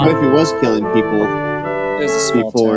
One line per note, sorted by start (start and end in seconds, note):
0.00 0.39 A2
0.00 0.60 C4
0.00 0.77 E4
0.00 0.81 A4
0.40 0.60 A3
0.62 0.81 G3
0.62 0.79 B3
0.79 0.99 F#3
0.79 1.20 A3
0.79 1.21 A4
0.79 1.64 D5
0.99 1.20 E3
1.20 1.61 D3
1.20 2.03 D4
1.20 1.41 G4
1.44 1.62 F#4
1.62 2.02 G3
1.62 2.03 B4
1.62 2.42 E5
2.02 2.42 A3
2.02 2.42 C#4
2.02 2.23 A4
2.23 2.42 G4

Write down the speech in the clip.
what if he was killing people? It was a small Before.